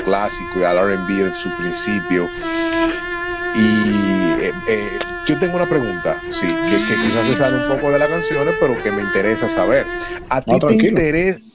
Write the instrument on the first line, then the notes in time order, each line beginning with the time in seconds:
cello
0.00 F4
2.41 E4
2.91 F4
3.90 E4
4.40 F4
6.32 E4
6.81 F4
7.08 E4
7.30 D4
7.80 A4
8.79 G4
9.01 F4
9.23 E4
9.74 F4